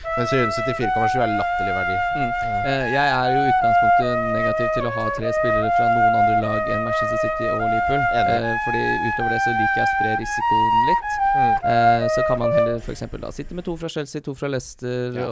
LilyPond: \new Staff \with { instrumentName = "flute" } { \time 4/4 \tempo 4 = 150 e''2 fis''4 f''4~ | f''2. gis''4 | fis''4 f''4 dis''2 | cis''4 dis''4 f''2 |
dis''2. f''4~ | f''4 gis''2 g''4~ | g''4. gis''8 ais''4. gis''8 | g''4 f''4 dis''4 d''4 | }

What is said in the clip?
men Syunsu til 4,7 er latterlig verdi. Mm. Ja. Eh, jeg er jo i utgangspunktet negativ til å ha tre spillere fra noen andre lag enn Manchester City og Liverpool. Enig. Eh, fordi utover det så liker jeg å spre risikoen litt. Mm. Eh, så kan man heller f.eks. sitte med to fra Chelsea, to fra Leicester Ja.